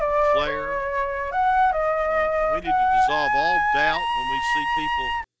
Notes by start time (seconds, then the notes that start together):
0.00 D5
0.45 C#5
1.31 F#5
1.72 D#5
2.64 F#5
3.07 G#5
3.93 A#5